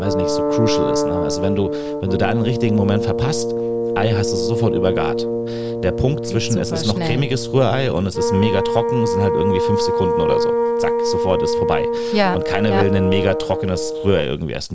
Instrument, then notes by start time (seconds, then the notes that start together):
bassoon
0.00 D3
2.02 A#2
8.14 A#3
12.22 D#3